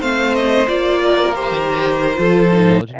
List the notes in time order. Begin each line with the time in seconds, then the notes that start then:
0.00 A3 C4 C5 F5
0.34 D#5
0.67 A#3 F4 D5
1.03 A#4
1.34 G4 C5
1.51 D#3
2.14 F3 F4 A4
2.52 D#4